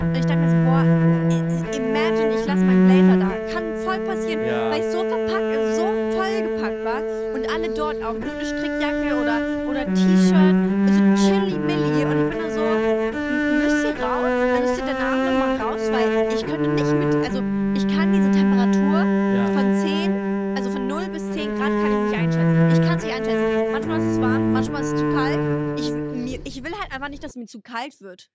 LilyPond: \new Staff \with { instrumentName = "cello" } { \time 4/4 \tempo 4 = 73 e2 a4 fis4 | a1~ | a2 d'2 | fis4 g4 d4 a4 |
d'4 b4 c'4 a4 | d4 g2.~ | g2 gis4 e4 | a4 a,4 d2 | }